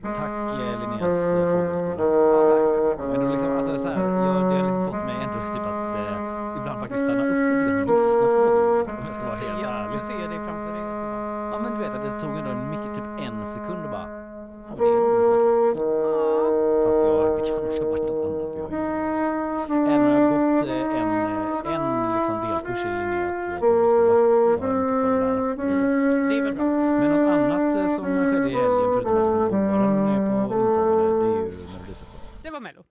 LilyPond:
\new Staff \with { instrumentName = "bassoon" } { \time 4/4 \tempo 4 = 61 gis4 f4 dis4 cis4 | fis4 gis2 cis'4 | ais4 gis2.~ | gis2. ais4 |
dis2. dis'4 | d'4 dis'4 e'4 f'4 | ais4 c'4 cis'4 d'4~ | d'8 cis'8 b8 a8 g4 a4 | }